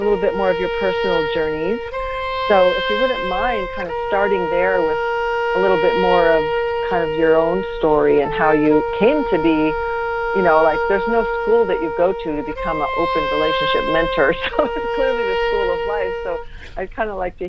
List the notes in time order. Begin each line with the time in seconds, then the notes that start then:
0.00 A#4
1.92 C5
3.88 A#4
8.22 A4
8.69 A#4
12.55 C5
14.51 A#4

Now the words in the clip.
a little bit more of your personal journeys. So, if you wouldn't mind kind of starting there with a little bit more of kind of your own story and how you came to be you know, like there's no school that you go to to become an open relationship mentor. So it's clearly the school of life. So I'd kind of like to